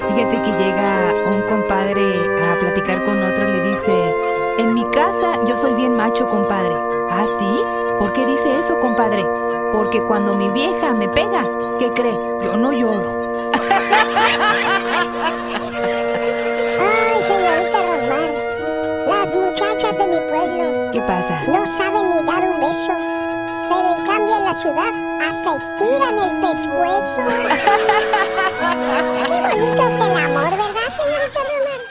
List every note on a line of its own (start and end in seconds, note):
0.00 0.94 C4
0.00 1.89 D#4
0.00 0.95 G4
0.00 1.90 C5
0.94 1.89 G#3
0.94 1.90 C5
1.90 2.83 G3
1.90 3.83 G4
1.90 2.85 B4
1.90 2.85 D5
2.83 3.78 C4
2.83 4.75 C5
2.83 3.80 D#5
3.81 4.77 A3
3.81 15.73 F4
3.81 4.77 F5
4.76 18.58 A#3
4.76 15.72 A#4
4.76 15.71 D5
15.71 19.54 A#4
15.71 18.58 D5
15.71 18.56 F5
18.56 20.44 D#4
18.56 21.43 D#5
18.56 20.94 F#5
19.54 20.94 B4
20.44 21.39 B3
20.94 21.41 F#4
20.94 27.59 G#5
21.42 26.18 E4
21.42 28.56 E4
21.42 26.67 B4
26.20 26.67 D#4
26.67 27.15 C#4
26.67 28.56 C#5
27.15 27.62 B3
27.59 28.58 A3
27.59 29.49 F#5
28.56 29.53 B3
28.56 29.52 D#4
28.56 30.46 B4
29.52 30.48 E3
29.52 30.50 B3
29.52 30.47 G#5